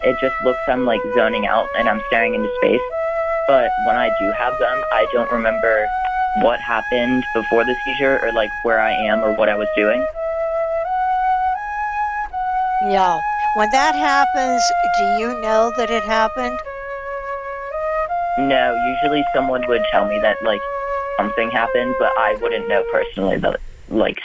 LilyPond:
\new Staff \with { instrumentName = "flute" } { \time 4/4 \tempo 4 = 83 e''4 b'4 cis''4 b'4 | e''4 fis''8 e''8 dis''4 cis''8 e''8 | fis''4 gis''2. | fis''8 e''8 dis''4 e''4 fis''4 |
gis''4 fis''4 gis''4 fis''4 | f''4 dis''2 cis''4~ | cis''8 dis''8 f''2 dis''4 | cis''2 c''4 ais'4 | }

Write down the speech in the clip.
it just looks I'm like zoning out and I'm staring into space. But when I do have them, I don't remember what happened before the seizure or like where I am or what I was doing. Yeah. When that happens, do you know that it happened? No, usually someone would tell me that like something happened, but I wouldn't know personally that like